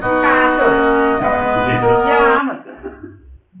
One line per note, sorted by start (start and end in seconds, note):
0.00 0.59 B3
0.00 0.58 D#4
0.00 1.21 F#4
0.00 2.39 D#5
0.58 1.19 A#3
0.58 1.19 C#4
1.19 1.80 G#3
1.19 2.39 B3
1.19 1.81 B4
1.80 2.39 A#3
1.80 2.39 A#4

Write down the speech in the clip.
kacau ya. Terus. Ya amat.